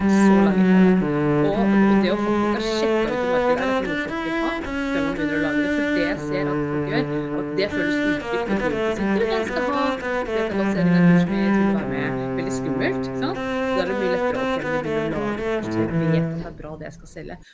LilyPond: \new Staff \with { instrumentName = "cello" } { \time 4/4 \tempo 4 = 117 g4 fis4 d4 g4 | gis4 a4 b4 c'8 d'8 | e'4 cis'4 d'2 | d2. d'4 |
ais8 g16 b16 a8 g8 a8 b8 c'8 b8 | a8 g8 f4 g4 c4~ | c2 c'4 b4 | c'8 b8 a8 gis8 a8 a,8 e4 | }